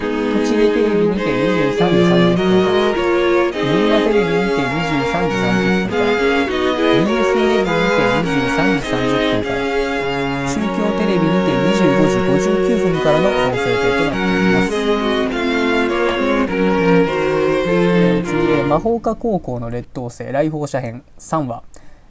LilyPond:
<<
  \new Staff \with { instrumentName = "violin" } { \time 4/4 \tempo 4 = 102 gis'2 c''4 d''4 | dis''4 cis''4 dis''4 f''4~ | f''4 fis''4 f''4 dis''4 | cis''8 dis''8 f''4 fis''4 dis''4 |
f''2 cis''2~ | cis''2 dis''4 f''4 | fis''4 dis''4 f''4 cis''4 | ais'4 c''2 ais'4 | }
  \new Staff \with { instrumentName = "violin" } { \time 4/4 dis'2 gis'2 | ais'2 gis'2 | ais'2 gis'4 fis'8 gis'8 | ais'4 b'4 ais'4 gis'4~ |
gis'2 ais'2~ | ais'2 b'8 ais'8 gis'4 | ais'4 gis'8 fis'8 f'2 | ais'2 a'4 f'4 | }
  \new Staff \with { instrumentName = "viola" } { \time 4/4 b4 gis4 dis'4 f'4 | fis'4 f'4 dis'4 cis'4~ | cis'2 b8 cis'8 dis'8 e'8 | fis'4 gis'4 cis'4 dis'4 |
cis'1 | fis'2. cis'4~ | cis'4 c'2 ais8 c'8 | cis'4 fis'4 f'8 dis'8 d'4 | }
  \new Staff \with { instrumentName = "cello" } { \time 4/4 gis2. f4 | fis8 gis8 ais4 c'4 cis'4 | ais4 fis4 gis8 ais8 b4 | ais4 gis4 ais4 c'4 |
cis'4 cis4 fis2~ | fis2 b4 cis'4 | fis4 gis4 a4 ais8 gis8 | fis8 f8 dis4 f4 ais,4 | }
>>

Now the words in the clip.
栃木テレビにて23時30分から 群馬テレビにて23時30分から BS11 にて23時30分から 中京テレビにて25時59分からの放送予定となっております。えー、お次、え、魔法科高校の劣等生来訪者編3話、